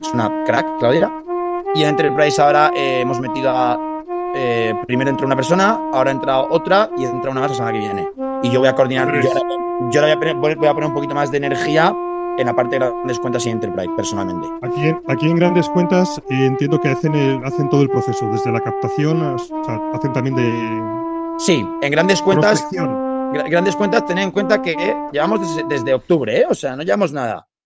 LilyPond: \new Staff \with { instrumentName = "saxophone" } { \time 4/4 \tempo 4 = 74 dis'4. f'8 g'4 f'4 | dis'4 f'4 dis'2~ | dis'8 f'8 g'4 c'4 f'4~ | f'4 e'4 f'2~ |
f'4 e'4 f'8 e'8 d'4 | g'8 f'8 dis'8 f'8 g'4. f'8 | dis'4 e'2 d'4 | c'4 d'4 c'8 d'8 e'4 | }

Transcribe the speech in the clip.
Es una crack, Claudia. Y en Enterprise ahora eh, hemos metido a. eh, primero entra una persona, ahora entra otra y entra una más la semana que viene. Y yo voy a coordinar. Yo ahora, yo ahora voy, a poner, voy a poner un poquito más de energía en la parte de grandes cuentas y Enterprise, personalmente. Aquí en, aquí en grandes cuentas eh, entiendo que hacen, el, hacen todo el proceso, desde la captación, a- o sea, hacen también de Sí, en grandes cuentas. grandes cuentas, tened en cuenta que llevamos desde, desde octubre, ¿eh? o sea, no llevamos nada.